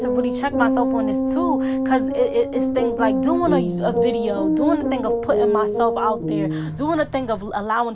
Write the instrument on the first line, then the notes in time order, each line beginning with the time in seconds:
tuba
0.00 B3
0.51 C4
2.08 C#4
2.53 C4
2.78 A#3
2.97 C4
3.46 F3
3.93 A#3
4.35 D#4
4.58 D4
4.82 C4
5.05 A#3
5.30 G#3
5.74 A#3
6.20 D#3